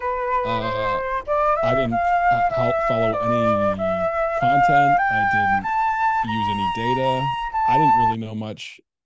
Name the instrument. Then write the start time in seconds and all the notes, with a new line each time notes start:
flute
0.00 B4
0.60 C5
1.26 D5
1.56 E5
1.90 F5
2.50 E5
3.12 D5
3.77 E5
4.39 F5
4.97 G5
5.62 A5
6.26 A#5
7.52 A5